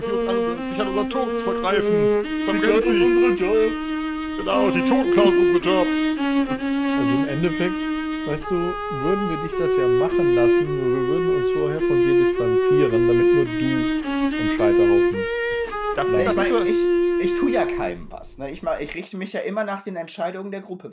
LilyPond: \new Staff \with { instrumentName = "viola" } { \time 4/4 \tempo 4 = 107 ais4 c'4 ais4 gis4 | dis'4 f'4 dis'2 | c'4 f'4 dis'4 cis'8 c'16 cis'16~ | cis'4 dis'2 gis'4~ |
gis'4 fis'4 f'4 fis'4~ | fis'4 f'4 fis'4 f'4 | dis'4 cis'8 dis'8 f'4 ais'4 | gis'8 fis'8 f'2. | }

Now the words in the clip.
sie uns an, sich an unseren Tod zu vergreifen. die klauen uns sie. unsere Jobs. Genau, die Toten klauen uns unsere Jobs. Also im Endeffekt, weißt du, würden wir dich das ja machen lassen, nur wir würden uns vorher von dir distanzieren, damit nur du am Scheiterhaufen. Das, Nein, das ich, ist so, ich, ich tue ja keinem was. Ne? Ich, mach, ich richte mich ja immer nach den Entscheidungen der Gruppe.